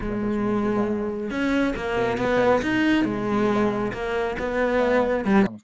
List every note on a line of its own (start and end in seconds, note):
0.01 1.30 G#3
1.30 1.74 C#4
1.76 2.17 A#3
2.17 2.61 B3
2.62 3.04 D#4
3.04 3.92 G#3
3.92 4.36 A#3
4.38 5.24 B3
5.24 5.46 G3